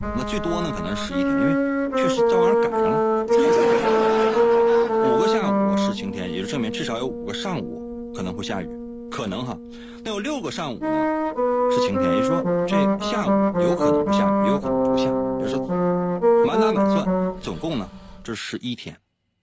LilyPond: \new Staff \with { instrumentName = "bassoon" } { \time 4/4 \tempo 4 = 111 gis2 cis'4. c'8 | ais4 a4 ais4 a4 | ais4 a4 g4 ais4~ | ais1~ |
ais1 | dis'4 b4 c'4 f8 g8 | gis8 g8 f8 d8 g4 c4~ | c4 f4 ais8 a8 g8 fis8 | }